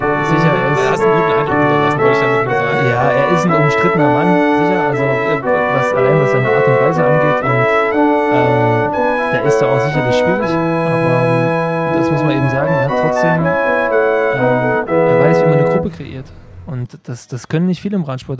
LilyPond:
<<
  \new Staff \with { instrumentName = "trumpet" } { \time 4/4 \tempo 4 = 121 d''2 cis''4 d''4 | e''4 fis''4 d''4 e''4 | fis''2 e''4 d''4 | e''2 d''4 e''4 |
fis''2 gis''4 fis''4~ | fis''4 gis''2.~ | gis''4. a''8 b''8 a''8 gis''4 | fis''2 e''2 | }
  \new Staff \with { instrumentName = "horn" } { \time 4/4 a'1~ | a'4 cis''4 b'4 a'4~ | a'2. b'4~ | b'4 c''4 b'4 a'4~ |
a'2 b'4 cis''4 | b'1~ | b'4 cis''4 dis''4 cis''4~ | cis''4 b'8 a'8 gis'2 | }
  \new Staff \with { instrumentName = "trombone" } { \time 4/4 fis'2 e'4 fis'4 | cis'4 fis'2 e'4 | d'2 e'4 fis'4 | g'4 fis'2 e'4 |
d'2~ d'8 e'4. | dis'4 e'2.~ | e'2 fis'4 e'4~ | e'4 dis'4 b2 | }
  \new Staff \with { instrumentName = "tuba" } { \time 4/4 d8 e8 fis8 g8 a4 d4 | a4 ais4 b4 cis'4 | d'2 cis'4 b4 | g4 a4 b4 cis'4 |
d'4 cis'4 b4 a4 | b4 e2. | e'8 dis'8 cis'4 b4 cis'8 b8 | a4 b4 e2 | }
>>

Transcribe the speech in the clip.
sicher, er ist. Also hast einen guten Eindruck hinterlassen, wollte ich damit nur sagen. Ja, er ist ein umstrittener Mann, sicher. Also äh, was allein was seine Art und Weise angeht und ähm, der ist da auch sicherlich schwierig, aber ähm, das muss man eben sagen. Er hat trotzdem, ähm, er weiß, wie man eine Gruppe kreiert. Und das, das können nicht viele im Radsport.